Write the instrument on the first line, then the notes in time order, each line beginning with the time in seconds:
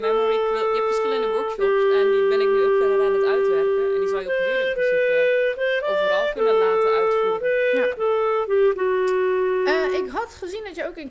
clarinet
0.00 A4
1.57 G4
4.24 C5
4.75 B4
5.56 C5
5.81 D5
6.36 A4
7.40 B4
7.97 A4
8.47 G4
8.75 F#4